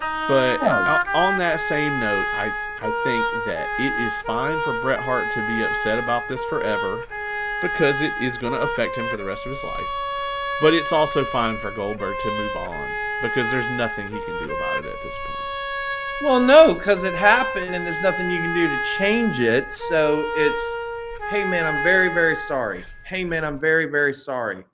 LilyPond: \new Staff \with { instrumentName = "oboe" } { \time 4/4 \tempo 4 = 85 dis'4 f'8 g'8 gis'2 | ais'4 gis'4 ais'4 gis'4~ | gis'4 ais'4 gis'2 | ais'8 c''8 cis''2.~ |
cis''4 c''4 gis'2 | ais'8 c''8 cis''2. | c''4 gis'2. | ais'2 gis'2 | }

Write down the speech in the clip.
But oh. on that same note, I I think that it is fine for Bret Hart to be upset about this forever because it is going to affect him for the rest of his life. But it's also fine for Goldberg to move on because there's nothing he can do about it at this point. Well, no, because it happened and there's nothing you can do to change it. So it's, hey, man, I'm very, very sorry. Hey, man, I'm very, very sorry.